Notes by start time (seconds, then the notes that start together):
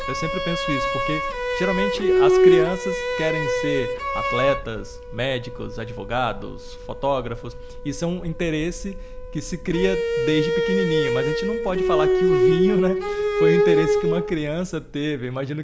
0.00 C#5
1.31 B4
2.00 F#4
2.66 B4
3.99 C#5
4.64 B4
9.73 A#4
11.73 F#4
13.00 G#4